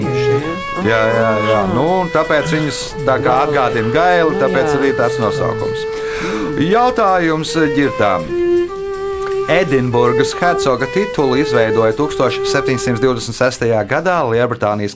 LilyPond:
\new Staff \with { instrumentName = "viola" } { \time 4/4 \tempo 4 = 145 gis'4 cis''4 b'4 cis''4 | b'2. a'4~ | a'1~ | a'1~ |
a'2 ais'4 c''4 | f'4 g'2. | a'4 g'4 b'4 a'4~ | a'4 g'2. | }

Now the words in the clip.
bijuši, ja? Jā, jā, jā. Nu, un tāpēc viņas tā kā atgādina gaili, Nu, tāpēc arī tāds nosaukums. Jautājums ģirtām. Edinburgas hercoga titulu izveidoja 1726. gadā Lielbritānijas